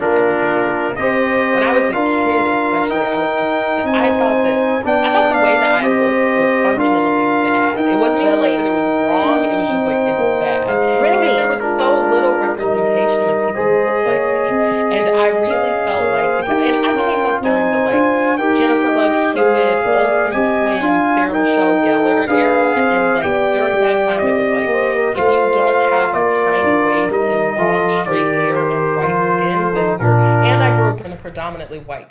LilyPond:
<<
  \new Staff \with { instrumentName = "trumpet" } { \time 4/4 \tempo 4 = 62 ais'4 dis''4 f''4 g''4 | gis''4 g''8 f''8 dis''4 f''4 | g''2. f''4 | ais'4 dis''2. |
f''4 g''4 gis''4 g''4 | f''4 gis''4 g''4 f''4 | g''4 dis''4 f''4 d''4 | dis''4 d''8 c''4. ais'4 | }
  \new Staff \with { instrumentName = "horn" } { \time 4/4 f'4 c''4 ais'2 | c''4 d''4 c''4 ais'4~ | ais'2 c''2 | f'4 ais'4 c''8 cis''8 dis''4~ |
dis''8 cis''16 c''16 ais'4 c''4 ais'8 dis''8 | c''8 d''8 dis''8 f''8 ais'8 a'8 b'8 c''8 | d''4. c''16 ais'16 c''4 ais'4~ | ais'8 a'8 ais'4. a'8 f'4 | }
  \new Staff \with { instrumentName = "trombone" } { \time 4/4 d'4 g'4 f'4 dis'4~ | dis'4 d'4 g'4 f'4 | dis'1 | d'4 dis'4 gis'2~ |
gis'4 g'8 f'8 dis'8 f'8 g'4 | gis'4 g'8 f'8 dis'4 gis'4 | g'2 f'2 | dis'8 f'8 g'4 f'8. dis'16 d'4 | }
  \new Staff \with { instrumentName = "tuba" } { \time 4/4 ais4 c'4 d'4 dis'4 | c'4 b4 c'4 d'4 | dis'4. d'8 c'8 ais8 gis4~ | gis4 g4 gis8 ais8 c'8 gis8 |
cis'8 ais8 dis'8 cis'8 c'8 d'8 dis'4 | gis8 ais8 c'8 d'8 dis'4 d'8 c'8 | b8 g8 c'8 ais8 a4 ais8 d'8 | g8 f8 dis4 f4 ais,4 | }
>>